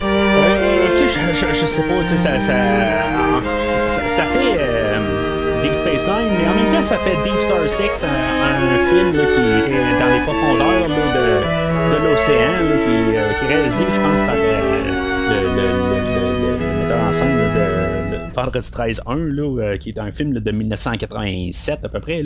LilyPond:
<<
  \new Staff \with { instrumentName = "violin" } { \time 4/4 \tempo 4 = 105 d''4 f''2 g''4~ | g''2 f''2 | dis''1~ | dis''2 gis''2 |
fis''4 gis''4 a''8 gis''8 fis''4 | e''2. fis''4 | e''2 fis''4 dis''4~ | dis''4 e''2. | }
  \new Staff \with { instrumentName = "violin" } { \time 4/4 ais'4 c''4 ais'2~ | ais'8 gis'8 ais'8 g'8 c''4 ais'8 f'8 | g'2. ais'4 | c''4. cis''8 dis''4 cis''8 b'8 |
a'4 b'4 cis''4 d''4~ | d''8 cis''4. a'2 | b'4 a'8 g'8 fis'2~ | fis'4 gis'2. | }
  \new Staff \with { instrumentName = "viola" } { \time 4/4 g'4 f'4 d'4 dis'4~ | dis'2. d'4 | ais2. dis'4 | gis'2 dis'4 f'4 |
fis'8 e'8 d'4 e'4 d'8 fis'8 | b'8 gis'8 a'4 e'4 d'4~ | d'4 cis'2 b4~ | b1 | }
  \new Staff \with { instrumentName = "cello" } { \time 4/4 g4 a4 ais4 dis8 f8 | g4 dis4 gis4 ais4 | dis2. g4 | gis4. ais8 c'4 cis'4 |
d'8 cis'8 b4 a4 b8 a8 | e4 a4 cis'4 d'4 | g4 a4 ais4 b4 | b,4 e2. | }
>>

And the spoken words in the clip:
tu sais, je, je, sais pas, tu sais, ça, ça, ça, fait euh, Deep Space Nine, mais en même temps, ça fait Deep Star 6, un, film là, qui était dans les profondeurs là, de, de l'océan, qui, euh, qui est réalisé, je pense, par le, le, le, le, metteur en scène de Vendredi 13 1, qui est un film de 1987 à peu près.